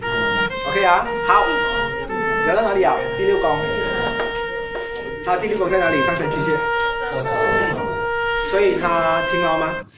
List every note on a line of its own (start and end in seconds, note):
0.01 0.49 A#4
0.49 1.01 C5
1.04 2.07 A#4
2.08 2.56 A4
2.56 5.66 A#4
5.68 6.20 C5
6.22 7.23 A#4
7.23 7.75 A4
7.76 8.80 A#4
8.81 9.83 C5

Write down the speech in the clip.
OK 啊，好，聊到哪里啊？第六宫。他第六宫在哪里？上升巨蟹。所以他勤劳吗？